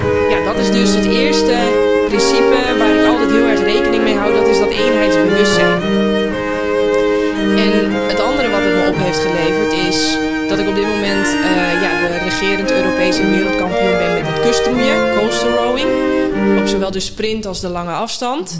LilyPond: <<
  \new Staff \with { instrumentName = "violin" } { \time 4/4 \tempo 4 = 114 b'4 dis''2 c''4 | ais'4 dis''4 gis'2 | ais'4 c''4 d''4 dis''4 | c''2 dis''4 f''4~ |
f''4 g''2.~ | g''8 gis''8 ais''4 gis''4 g''4 | gis''4 g''4 f''4 dis''4 | f''4 d''4 c''4 ais'4 | }
  \new Staff \with { instrumentName = "horn" } { \time 4/4 gis'4 ais'8 gis'8 ais'4 gis'4 | g'4 gis'4 f'2 | g'4 gis'2 ais'4 | gis'2 ais'4 c''4 |
ais'1~ | ais'1 | c''4 ais'8 c''8 d''4 ais'4 | c''4 ais'4 g'2 | }
  \new Staff \with { instrumentName = "cello" } { \time 4/4 dis'1 | cis'4 dis'4 cis'2~ | cis'4 dis'4 f'4 dis'4~ | dis'1 |
d'4 dis'2.~ | dis'4 f'8 dis'8 f'4 dis'4~ | dis'2 ais'8 gis'8 g'4 | f'2 dis'4 d'4 | }
  \new Staff \with { instrumentName = "double bass" } { \time 4/4 gis4 g2 gis4 | ais4 c'4 cis'4. c'8 | ais4 gis4 g8 f8 g4 | gis2 g4 gis4 |
ais4 dis2. | dis'4 d'2 dis'4 | c'4 g8 gis8 ais4 dis4 | a4 ais4 c'4 g4 | }
>>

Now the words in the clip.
ja, dat is dus het eerste principe waar ik altijd heel erg rekening mee hou. Dat is dat eenheidsbewustzijn. En het andere wat het me op heeft geleverd is dat ik op dit moment uh, ja, de regerend Europees en wereldkampioen ben met het kustroeien, coastal rowing. Op zowel de sprint als de lange afstand.